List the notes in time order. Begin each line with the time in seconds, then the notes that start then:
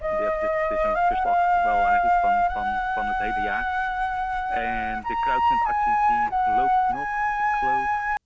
0.00 D#5
0.94 F5
1.10 F#5
1.25 F5
2.48 F#5
5.03 A#5
5.65 G#5
6.29 F#5
6.92 G#5